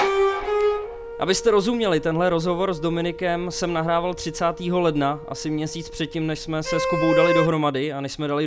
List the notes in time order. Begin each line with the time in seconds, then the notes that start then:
0.00 G4
0.45 G#4
0.84 A#4
6.65 C5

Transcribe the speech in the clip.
Abyste rozuměli, tenhle rozhovor s Dominikem jsem nahrával 30. ledna, asi měsíc předtím, než jsme se s Kubou dali dohromady a než jsme dali